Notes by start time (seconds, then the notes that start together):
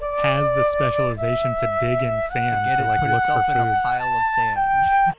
0.00 D5
1.16 E5
2.30 F#5
3.98 A5
4.55 G5